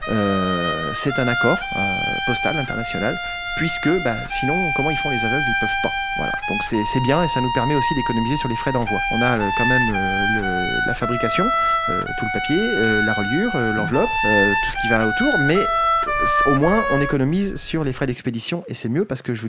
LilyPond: \new Staff \with { instrumentName = "oboe" } { \time 4/4 \tempo 4 = 112 dis''2 f''4 g''4~ | g''4 f''2. | g''1 | gis''8 ais''2.~ ais''8~ |
ais''8 g''4 a''4 g''4 fis''8~ | fis''8 e''2 fis''4.~ | fis''2 a''4. g''8 | fis''4 e''4 d''4 cis''4 | }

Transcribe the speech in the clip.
Euh, c'est un accord euh, postal international. Puisque, bah, sinon, comment ils font les aveugles Ils peuvent pas. Voilà. Donc, c'est, bien et ça nous permet aussi d'économiser sur les frais d'envoi. On a euh, quand même la fabrication, tout le papier, la reliure, l'enveloppe, tout ce qui va autour. Mais au moins, on économise sur les frais d'expédition et c'est mieux parce que je vous